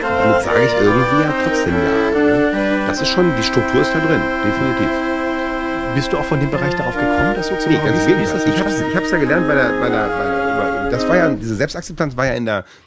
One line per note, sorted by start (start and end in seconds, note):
0.00 0.42 A3
0.00 0.44 C4
0.00 0.42 C5
0.00 0.44 F5
0.42 0.84 A#3
0.42 1.07 F4
0.42 0.84 A#4
0.42 0.84 D5
0.84 1.25 B3
0.84 1.27 D5
0.84 2.10 G5
1.08 1.26 D4
1.25 1.67 C4
1.25 1.68 D#4
1.25 1.48 C5
1.48 1.69 A#4
1.70 2.12 C#4
1.70 2.12 E4
1.70 2.52 A4
2.12 2.96 D4
2.12 2.52 D4
2.12 2.52 F#5
2.52 2.94 G3
2.52 2.94 B4
2.52 6.50 G5
2.94 6.51 C4
2.94 6.53 E4
2.94 6.92 C5
6.51 6.93 F3
6.51 7.35 F4
6.51 6.94 A5
6.92 7.35 D4
6.92 9.22 A#4
6.92 7.34 F5
7.34 10.08 D#4
7.34 9.24 D#4
7.34 8.80 G5
8.80 9.22 A#5
9.23 10.08 C4
9.23 11.33 G#4
9.23 9.88 G#5
9.88 10.07 F#5
10.07 10.93 C#4
10.07 10.92 C#4
10.07 10.91 F5
10.92 11.34 C4
10.92 11.35 D#4
10.92 11.36 D#5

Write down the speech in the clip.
Damit sage ich irgendwie ja trotzdem Ja. Ne? Das ist schon, die Struktur ist da drin, definitiv. Ja. Bist du auch von dem Bereich darauf gekommen, das so zu machen? Nee, ganz wie, im Gegenteil. ich habe es ja gelernt bei der, bei der, bei der über, das war ja, diese Selbstakzeptanz war ja in der